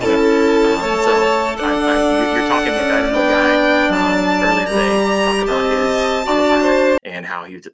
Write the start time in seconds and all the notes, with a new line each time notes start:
0.00 C#4 E4 A4 A5
0.79 A3 A4 C#5
1.56 D4 D5 F#5
2.75 C#4
3.10 B3 D4 G5
3.88 F#3 A5
4.66 G3 G4 A#5
5.46 C4 D#5 A5
6.23 D4 F#4 D5
6.62 C5